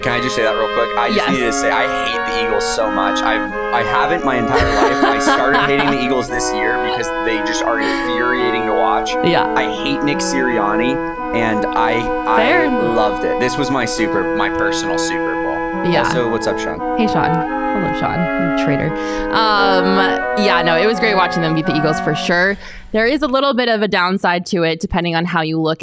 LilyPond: <<
  \new Staff \with { instrumentName = "flute" } { \time 4/4 \tempo 4 = 86 dis''2 f''4 fis''4 | gis''4. fis''8 f''2~ | f''4 fis''4 gis''2 | fis''2 gis''2 |
fis''1 | gis''1 | fis''4 gis''4 e''4 b'4 | cis''4 dis''4 cis''2 | }
  \new Staff \with { instrumentName = "oboe" } { \time 4/4 c''2 cis''2 | dis''4 c''4 cis''2~ | cis''4 b'2 cis''4~ | cis''4 b'2.~ |
b'1~ | b'1~ | b'8 a'8 gis'2. | fis'2 gis'4 fis'4 | }
  \new Staff \with { instrumentName = "clarinet" } { \time 4/4 gis'2. ais'4 | dis'4 gis'2.~ | gis'4 fis'4 e'2~ | e'4 dis'4 e'2 |
dis'1 | e'1 | dis'2 cis'4 dis'4 | cis'4 b2 ais4 | }
  \new Staff \with { instrumentName = "bassoon" } { \time 4/4 gis2 cis'8 c'8 ais4 | c'4 gis4 cis'2~ | cis'4 dis'4 e'8 dis'8 cis'8 b8 | a4 b8 a8 gis8 fis8 e4 |
b1 | e2~ e8 fis8 gis8 a8 | b4 c'4 cis'4 gis4 | ais4 b4 f4 fis4 | }
>>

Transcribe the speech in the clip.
Can I just say that real quick? I just yes. needed to say I hate the Eagles so much. I've I haven't my entire life. I started hating the Eagles this year because they just are infuriating to watch. Yeah. I hate Nick Sirianni, and I Fair. I loved it. This was my super my personal Super Bowl. Yeah. Also, what's up, Sean? Hey, Sean. Hello, Sean, you traitor. Um, yeah, no, it was great watching them beat the Eagles for sure. There is a little bit of a downside to it, depending on how you look